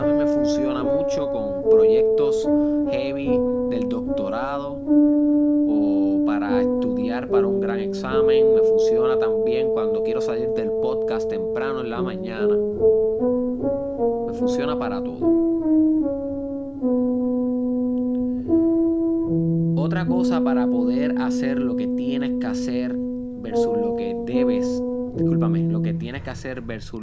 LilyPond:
\new Staff \with { instrumentName = "tuba" } { \time 4/4 \tempo 4 = 74 d'4 cis'4 a4 d'8 cis'8 | b4 cis'4 d'2 | b4 g4 a2~ | a2~ a8. fis8 gis8 a16~ |
a16 b8 cis'8 ais8 b4 e'8 dis'8 cis'16~ | cis'8. b2 e'4 e16~ | e8. b2.~ b16~ | b4 ais4 b4 e4 | }